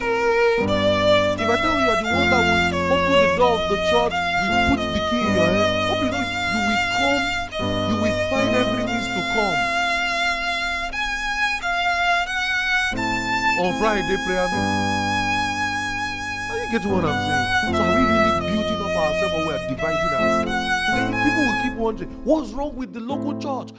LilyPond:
\new Staff \with { instrumentName = "violin" } { \time 4/4 \tempo 4 = 88 ais'4 d''4 e''4 f''4 | cis''4 dis''4 f''4 dis''4~ | dis''4 f''2 dis''4~ | dis''4 f''2. |
gis''4 f''4 fis''4 a''4 | gis''1~ | gis''4 fis''4 e''4 dis''4~ | dis''4 e''4 fis''4 gis''4 | }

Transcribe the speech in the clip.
If I tell you you are the one that will open the door of the church, we put the key in your hand, hope you know you will come, you will find every means to come. On Friday prayer meeting. Are you getting what I'm saying? So are we really building up ourselves or we are dividing ourselves? Then people will keep wondering, what's wrong with the local church?